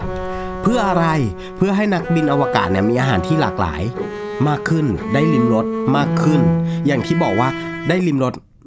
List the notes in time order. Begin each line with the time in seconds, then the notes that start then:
0.00 F#3
2.03 B3
2.97 F#3
4.00 G#3
5.00 A3
6.00 E3
7.00 E4